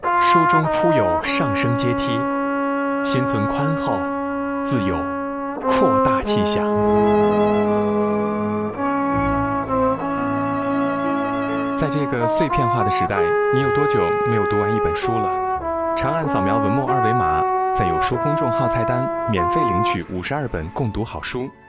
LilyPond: \new Staff \with { instrumentName = "trombone" } { \time 4/4 \tempo 4 = 96 f'4 dis'4 cis'2~ | cis'1~ | cis'4 c'4 gis2~ | gis2 cis'4. c'8 |
cis'2.~ cis'8 dis'8 | f'8 fis'8 gis'2. | fis'4 e'4 cis'4 fis'4~ | fis'4 e'2 f'4 | }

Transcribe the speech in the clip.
书中铺有上升阶梯，心存宽厚，自有扩大气象。在这个碎片化的时代，你有多久没有读完一本书了？长按扫描文末二维码，在有书公众号菜单免费领取五十二本共读好书，